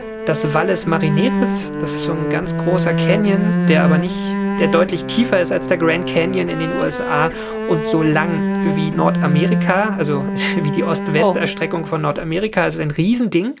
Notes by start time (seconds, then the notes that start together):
0.00 A3
0.83 G3
1.61 D3
2.43 E3
3.25 F3
4.05 G3
4.87 C3
6.47 C4
6.90 B3
7.33 A3
8.10 G3
8.94 F3
9.73 G3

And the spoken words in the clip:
das Valles Marineris. Das ist so ein ganz großer Canyon, der aber nicht, der deutlich tiefer ist als der Grand Canyon in den USA und so lang wie Nordamerika, also wie die Ost-West-Erstreckung oh. von Nordamerika. Es ist ein Riesending.